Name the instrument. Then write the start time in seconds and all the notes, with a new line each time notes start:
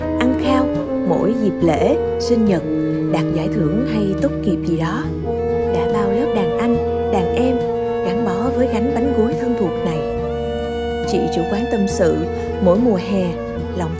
tuba
0.00 D#4
0.43 D4
0.86 C4
1.75 A#3
2.60 D#3
5.24 A#3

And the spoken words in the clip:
ăn khao, mỗi dịp lễ, sinh nhật, đạt giải thưởng hay tốt nghiệp gì đó. Đã bao lớp đàn anh, đàn em gắn bó với gánh bánh gối thân thuộc này. Chị chủ quán tâm sự, mỗi mùa hè, lòng